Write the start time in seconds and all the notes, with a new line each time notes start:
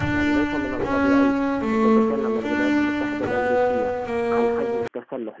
0.00 D4
0.84 C#4
1.61 A3
2.42 D4
3.26 B3
4.05 A#3